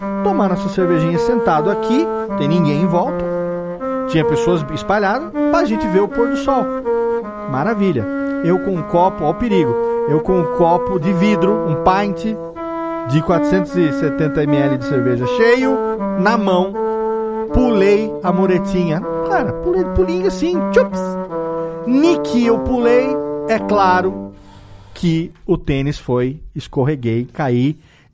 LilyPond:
\new Staff \with { instrumentName = "bassoon" } { \time 4/4 \tempo 4 = 79 g4 c'8 ais8 a4 g4 | f4 c'8 ais8 gis4 d'8 dis'8 | cis'8 c'8 ais8 gis4 cis'4 gis8~ | gis8 ais4 b4 e4.~ |
e8 e'4 d'8 cis'4 d'8 cis'8 | b8 a8 g4 a4 d4 | g4 e4 fis4 g8 fis8 | e4 d8 c8 d4 g,4 | }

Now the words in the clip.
tomar nossa cervejinha sentado aqui, tem ninguém em volta, tinha pessoas espalhadas, pra gente ver o pôr do sol. Maravilha. Eu com um copo, ó o perigo, eu com um copo de vidro, um pint de 470 ml de cerveja cheio, na mão, pulei a muretinha. Cara, pulei, pulinho assim, chups. Niki eu pulei, é claro que o tênis foi, escorreguei, caí